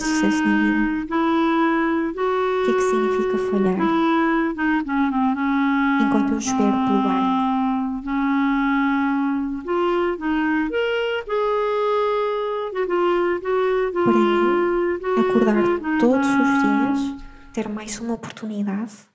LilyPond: \new Staff \with { instrumentName = "clarinet" } { \time 4/4 \tempo 4 = 112 dis'2 e'2 | fis'2. e'4~ | e'8 dis'8 cis'8 c'8 cis'2 | c'2. cis'4~ |
cis'2 f'4 dis'4 | ais'4 gis'2~ gis'8. fis'16 | f'4 fis'4 f'2 | fis'4 f'8 dis'8 cis'2 | }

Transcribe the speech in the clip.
sucesso na vida? O que é que significa falhar? Enquanto eu espero pelo barco para mim, acordar todos os dias, ter mais uma oportunidade